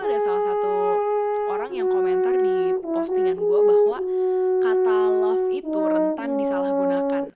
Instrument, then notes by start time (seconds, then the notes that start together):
horn
0.01 G#4
1.70 F#4
2.83 E4
3.07 F#4
3.37 G#4
3.96 F#4
5.63 D#4
6.16 C#4